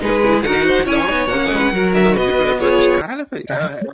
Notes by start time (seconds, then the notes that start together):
0.00 G#3 D#4 G#4 B4
0.24 E4
0.43 D#4 F#4 A#4 F#5
0.65 C5
0.84 C#4 E4 C#5 G#5
1.06 B3 D#4
1.27 A#3 C#4 F#5
1.52 G#3 B4
1.72 F#3 F#4 A#4
1.94 E5
2.15 B3 B4 D#5
2.59 F4 G#4 C#5